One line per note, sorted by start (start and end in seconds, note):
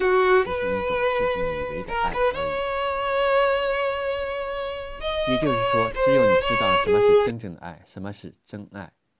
0.00 0.45 F#4
0.45 1.85 B4
1.87 2.11 A#4
2.13 2.34 B4
2.34 5.00 C#5
5.00 5.45 D#5
5.45 5.91 C#5
5.95 6.41 C5
6.41 6.86 C#5
6.86 7.30 G#4